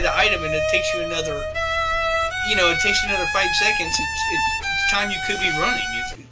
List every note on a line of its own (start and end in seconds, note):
0.01 1.54 D#5
1.54 2.30 E5
2.30 3.07 F#5
3.07 3.84 G#5
3.84 4.61 A5
4.62 4.97 G5
4.97 6.12 F#5